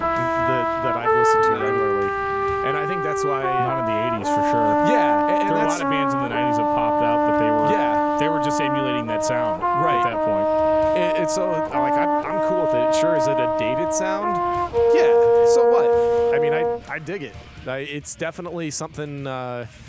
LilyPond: \new Staff \with { instrumentName = "trombone" } { \time 4/4 \tempo 4 = 114 e'2 a'4 g'4~ | g'2~ g'8 fis'8 e'4 | d'2. cis'4 | d'1~ |
d'4~ d'16 dis'4 f'4 dis'8.~ | dis'2~ dis'16 d'4 dis'8.~ | dis'2. f'4 | ais1 | }